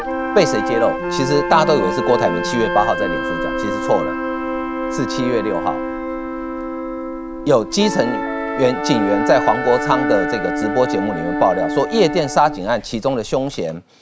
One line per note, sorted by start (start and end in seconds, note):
0.00 0.99 C4
0.00 0.99 E4
0.00 7.78 C5
0.00 0.97 G5
0.99 1.47 F3
0.99 2.93 F4
0.99 2.94 A5
1.48 1.96 G3
1.96 2.43 A3
2.43 2.91 F3
2.94 7.76 C4
2.94 8.74 E4
2.94 7.76 G5
7.76 8.73 C#4
7.76 12.61 A4
7.76 8.24 A5
8.24 8.71 E5
8.71 12.60 D4
8.71 12.61 D4
8.71 12.58 F#5